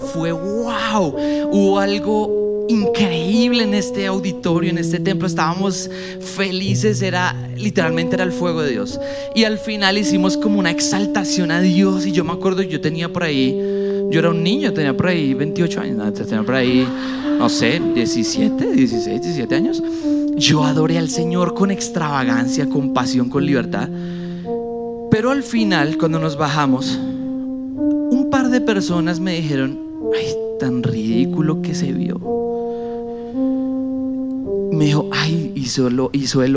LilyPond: \new Staff \with { instrumentName = "tuba" } { \time 4/4 \tempo 4 = 54 cis'4 d'4 gis8 ais8 b4 | e4 fis4 b,4 b4 | cis'4 d'2 fis4 | g2. c'8 d'8 |
e'8 c'8 f'8 e'8 d'8 c'8 ais4 | c'4 f4 ais4 dis'8 cis'8 | c'4 d'4 dis'4 a4 | f4 ais4 c'4 g4 | }